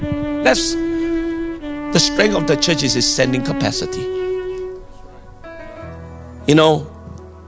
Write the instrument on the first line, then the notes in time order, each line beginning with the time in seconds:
viola
0.00 D4
0.54 E4
1.60 D4
3.20 C#4
3.73 F#4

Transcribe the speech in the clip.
That's the strength of the church is its sending capacity. You know,